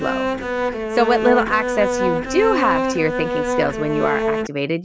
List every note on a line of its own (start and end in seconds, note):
0.00 0.37 C4
0.41 0.72 B3
0.72 1.46 A3
1.48 2.23 B3
2.24 2.95 C4
2.95 3.69 B3
3.71 4.45 A3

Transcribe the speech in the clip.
low. So, what little access you do have to your thinking skills when you are activated,